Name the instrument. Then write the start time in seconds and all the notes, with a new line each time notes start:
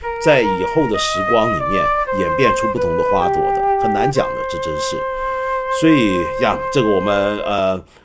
flute
0.02 A#4
0.92 D#5
1.59 D5
2.06 C5
2.76 B4
3.20 G4
4.14 C5